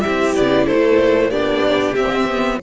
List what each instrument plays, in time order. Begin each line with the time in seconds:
0.00 cello C4, viola E4, violin G4 E5
0.35 cello B3, violin D5
0.66 cello A3, violin A4 C5
1.29 cello B3, viola D4, violin G4 D5
1.95 viola C4, cello C4, violin E5
2.27 viola B3